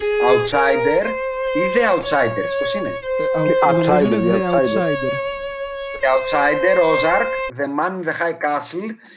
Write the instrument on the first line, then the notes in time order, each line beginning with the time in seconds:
violin
0.00 G#4
0.50 A#4
1.01 C5
2.02 C#5
3.02 C5
4.01 C#5
6.00 C5